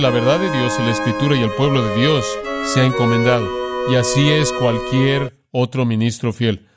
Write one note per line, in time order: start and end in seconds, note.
0.00 2.42 G#3
0.00 1.44 D#4
0.00 2.42 C5
0.00 1.46 G#5
1.46 2.88 G#4
1.46 2.42 D#5
2.42 2.90 C#4
2.42 3.38 C#5
2.42 2.89 E5
2.88 3.37 A#3
2.88 5.28 F#4
2.88 3.37 F#5
3.37 5.29 B3
3.37 5.29 B4
3.37 5.29 D#5